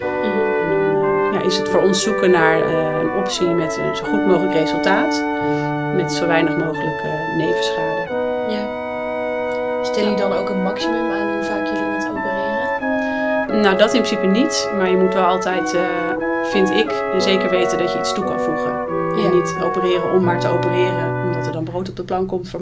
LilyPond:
<<
  \new Staff \with { instrumentName = "trumpet" } { \time 4/4 \tempo 4 = 89 b'4. c''8 d''2~ | d''4 e''4 fis''2~ | fis''2 a''2 | fis''1 |
gis''2 a''4 gis''4 | e''2. fis''4 | gis''4 e''2 d''4 | cis''2 b'2 | }
  \new Staff \with { instrumentName = "horn" } { \time 4/4 fis'4 g'4 a'4 b'4~ | b'4 a'2.~ | a'2. cis''4 | b'1~ |
b'2 cis''4 dis''4 | cis''2. b'4~ | b'4 cis''2 b'4~ | b'4 ais'4 fis'2 | }
  \new Staff \with { instrumentName = "trombone" } { \time 4/4 d'2. g'4~ | g'8 fis'8 e'4 d'2~ | d'2 e'2 | dis'1 |
e'2. dis'4 | gis'2 a'4 fis'4 | e'8 fis'8 gis'4 fis'2 | g'4 fis'8 e'8 d'2 | }
  \new Staff \with { instrumentName = "tuba" } { \time 4/4 b8 a8 g4. fis8 g8 a8 | b4 cis'4 d'2 | d4 d'4 cis'4 a4 | b1 |
e'4 dis'4 cis'4 c'4 | cis'2. dis'4 | e'8 dis'8 cis'8 b8 ais4 b4 | e4 fis4 b,2 | }
>>